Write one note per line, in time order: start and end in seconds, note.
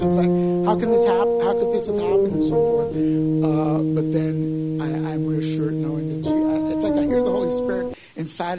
0.00 0.83 F3
0.83 1.86 A#3
1.86 2.07 G#3
2.08 2.29 G3
2.30 2.50 D#3
2.51 2.91 A#3
2.91 6.24 D#3
6.25 6.86 D#4
6.86 7.07 D4
7.07 7.91 B3